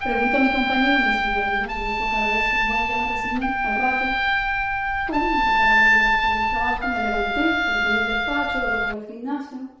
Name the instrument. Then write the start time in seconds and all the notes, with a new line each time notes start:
oboe
0.00 G5
1.68 A5
3.41 G5
5.12 A5
6.81 F5